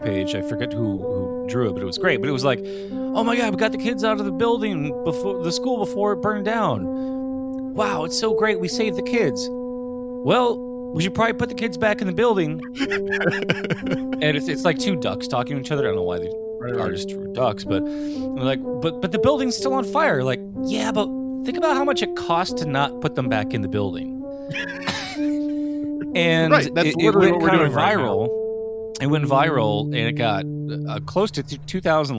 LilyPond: \new Staff \with { instrumentName = "tuba" } { \time 4/4 \tempo 4 = 62 d'4 b4 g4 c'4~ | c'4 b2 c'4 | b8 a8 b2.~ | b4~ b16 g4 c'4 b8.~ |
b16 a4 g4 d'8 c'8 b8 a16~ | a16 g4 c'4 f'4 b8. | c'4 cis'4 d'4 b4 | g4 a4 d2 | }